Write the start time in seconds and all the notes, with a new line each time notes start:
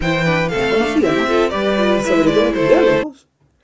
0.00 E3 E4 C5 G5
0.24 D4 B4
0.48 C4 A4 F5
0.54 A3
0.78 D4
1.02 C4 E4 G4 E5
1.28 F4 A4
1.49 G3 G4 B4 D5
1.77 F4
2.04 G#3 E4 E5
2.26 D5
2.53 A3 A4 C5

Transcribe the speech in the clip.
ya conocíamos y sobre todo en diálogos,